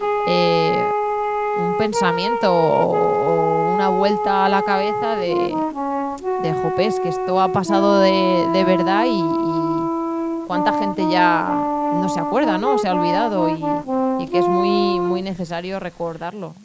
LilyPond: \new Staff \with { instrumentName = "saxophone" } { \time 4/4 \tempo 4 = 126 gis'1 | ais'2 gis'2~ | gis'2. f'8 dis'8 | cis'4 fis'2. |
e'1~ | e'2 d'4 dis'4 | d'2 dis'8 gis'8 d'4 | dis'8 d'8 c'4 f'2 | }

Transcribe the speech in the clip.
eh, un pensamiento o, una vuelta a la cabeza de, de Jopés, que esto ha pasado de, de verdad y, cuánta gente ya no se acuerda, ¿no? Se ha olvidado y, que es muy, muy necesario recordarlo,